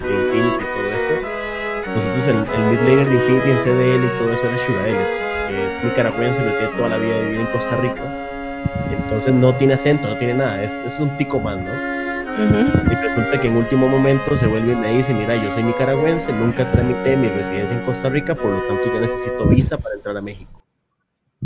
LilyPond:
<<
  \new Staff \with { instrumentName = "trumpet" } { \time 4/4 \tempo 4 = 98 b'8 cis''8 dis''4 e''4 fis''4 | e''4 dis''4 cis''4 dis''4 | f''4 fis''4 f''4 dis''4~ | dis''4 f''2.~ |
f''1 | fis''4 f''4 dis''2 | f''2. fis''4~ | fis''2 dis''2 | }
  \new Staff \with { instrumentName = "viola" } { \time 4/4 fis'4 b'2 ais'4 | gis'4 fis'8 gis'8 ais'4 b'4~ | b'4 ais'4 gis'4 ais'4 | gis'1~ |
gis'1~ | gis'4. ais'8 c''2 | cis''2~ cis''8 b'8 ais'4~ | ais'2 fis'2 | }
  \new Staff \with { instrumentName = "cello" } { \time 4/4 dis'8 e'8 fis'4 gis'4 cis'4 | b8 cis'8 dis'8 e'8 fis'2 | gis'4 cis'2. | c'4 cis'2.~ |
cis'2. f'4 | dis'4 f'8 g'8 gis'2~ | gis'2 cis'2~ | cis'2 b2 | }
  \new Staff \with { instrumentName = "bassoon" } { \time 4/4 b,4 b8 ais8 gis4 fis4 | gis8 ais8 b4 fis4 b4 | ais8 gis8 ais8 c'8 cis'4 fis4 | gis4 cis2.~ |
cis2. cis'4 | c'4 cis'4 gis2 | cis4 cis'8 b8 ais8 gis8 fis4~ | fis2 b2 | }
>>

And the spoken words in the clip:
de Infinity y todo esto. Nosotros, el, el mid laner de Infinity en CDL y todo eso era Shuradel, es, nicaragüense, pero tiene toda la vida de vivir en Costa Rica. Entonces no tiene acento, no tiene nada, es, es un tico más, ¿no? Y resulta que en último momento se vuelve y me dice, mira, yo soy nicaragüense, nunca tramité mi residencia en Costa Rica, por lo tanto yo necesito visa para entrar a México.